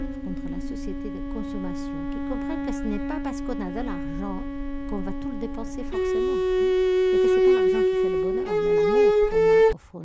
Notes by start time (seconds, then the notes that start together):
0.00 C#4
5.92 F#4
8.46 G#4
9.30 A4